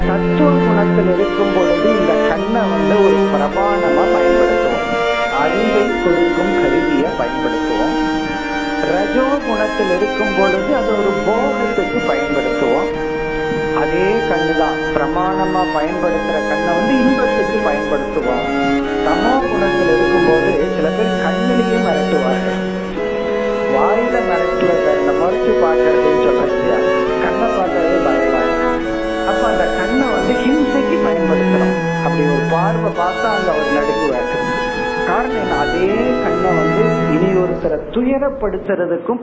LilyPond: <<
  \new Staff \with { instrumentName = "violin" } { \time 4/4 \tempo 4 = 51 a'4 d''4 dis''4 f''4~ | f''2 g''2 | gis''8 g''8 f''2 g''4~ | g''4 ais''8 gis''2 f''8 |
fis''8 gis''4 fis''2 e''8~ | e''4. dis''4 cis''8 dis''8 e''8~ | e''8 fis''2 gis''4. | fis''8 gis''16 a''16 gis''4 fis''8 e''4. | }
  \new Staff \with { instrumentName = "violin" } { \time 4/4 f'2 ais'4 c''4 | d''8 dis''8 ais'2. | c''2 ais'2~ | ais'4. c''2 gis'8~ |
gis'8 cis''2. b'8~ | b'8 cis''4 b'4 a'4 gis'8~ | gis'8 cis''4 b'2~ b'8 | cis''4 b'8 a'4 gis'4. | }
  \new Staff \with { instrumentName = "viola" } { \time 4/4 c'4 d'4 g'4 f'4 | ais'4 f'4 dis'2~ | dis'2 d'4 dis'4~ | dis'2.~ dis'8 cis'8 |
dis'8 f'4 ais'2 gis'8~ | gis'8 fis'2. e'8~ | e'4. dis'8 e'2~ | e'2 dis'4 b4 | }
  \new Staff \with { instrumentName = "cello" } { \time 4/4 f4 ais8 a8 g4 a4 | ais8 c'8 d'4 dis'4 d'4 | c'4 gis4 ais4 dis4~ | dis4. gis2 cis'8~ |
cis'8 cis4 fis2 gis8~ | gis8 ais4 b4 c'4 cis'8 | b8 a4. gis8 fis8 e4 | a4 b4 b,4 e4 | }
>>